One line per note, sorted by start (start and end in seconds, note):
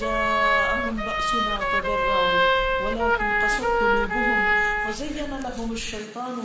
0.00 0.90 C#5
0.97 1.59 D#5
1.59 1.82 C#5
1.83 2.96 C5
2.98 3.18 A#4
3.18 3.61 G#4
3.61 4.06 A#4
4.09 4.99 G#4